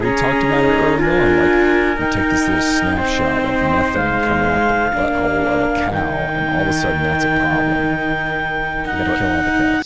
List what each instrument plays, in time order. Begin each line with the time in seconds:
0.00 viola C#4, cello C#4, trumpet G#4, clarinet A#5
0.49 viola D#4
0.97 cello D4, viola F4, trumpet A#4, clarinet G#5
1.96 cello D#4, viola D#4, clarinet G5
2.97 cello C4, trumpet C5
3.93 cello G#3, clarinet F5
4.92 cello A#3, viola D4, trumpet A#4
5.91 cello D#3, viola D#4, clarinet G5
8.84 cello D#4, clarinet F#5